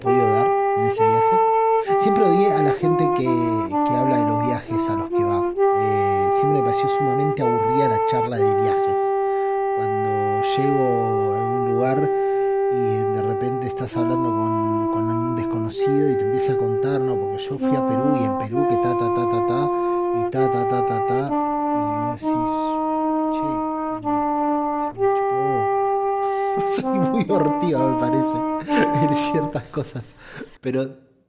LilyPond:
\new Staff \with { instrumentName = "saxophone" } { \time 4/4 \tempo 4 = 65 g'4 a'4 g'4 f'8 e'8 | d'4 e'8 f'8 g'2 | a'4 g'2.~ | g'2. e'4~ |
e'4 g'2 c'4 | f'2 g'4 d'4 | dis'2 d'4 g'4~ | g'4 c'8 d'8 dis'4 d'4 | }